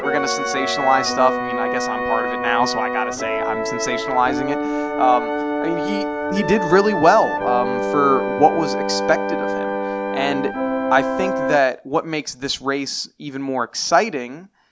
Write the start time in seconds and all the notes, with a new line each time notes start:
0.00 A#3 F#4 C#5 F#5
0.56 E5
1.05 B3 B4 D#5
3.16 C#4 E4 A4 E5
4.24 D4 F#5
6.33 F#3 A5
7.36 G3 B4 G5
10.53 C4 E4 C5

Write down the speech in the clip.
we're going to sensationalize stuff. I mean I guess I'm part of it now, so I got to say I'm sensationalizing it. Um, I mean he he did really well um, for what was expected of him, and I think that what makes this race even more exciting